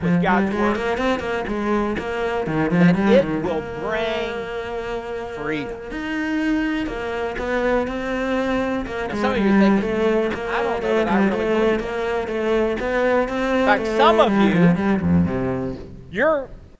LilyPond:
\new Staff \with { instrumentName = "cello" } { \time 4/4 \tempo 4 = 122 f8 g8 gis8 ais8 c'8 ais8 gis4 | ais4 dis8 f8 g8 dis8 ais4~ | ais1 | dis'2 ais4 b4 |
c'2 ais8 gis8 g4 | a4 ais4 a8 g8 a4 | ais4 a4 b4 c'4 | a4 g8 f8 g8 f,8 c4 | }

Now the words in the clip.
with God's Word, that it will bring freedom to us. Now, some of you are thinking, I, I don't know that I really believe that. In fact, some of you, your